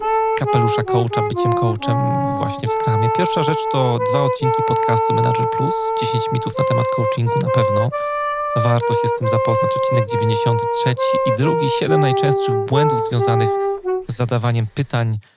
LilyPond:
\new Staff \with { instrumentName = "saxophone" } { \time 4/4 \tempo 4 = 137 a'4 gis'4 fis'8 gis'8 f'4 | cis'2 a'2~ | a'4 b'4 a'2~ | a'2. c''4~ |
c''8 ais'8 c''4 d''2 | ais'4 c''2 ais'4~ | ais'4 c''4 ais'4 g'4~ | g'4 a'4 g'4. fis'8 | }